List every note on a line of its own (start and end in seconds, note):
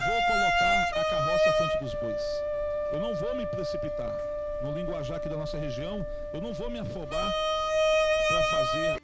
0.00 0.92 F5
0.92 1.83 D#5
1.83 7.11 D5
7.11 8.96 D#5